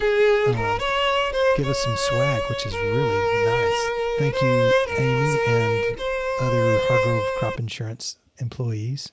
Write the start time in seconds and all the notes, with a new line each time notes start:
0.00 G#4
0.56 A#4
0.79 C#5
1.32 C5
1.63 C#5
2.71 A#4
4.32 C5
4.86 A#4
5.98 C5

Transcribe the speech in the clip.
um, give us some swag, which is really nice. Thank you, Amy, and other Hargrove Crop Insurance employees.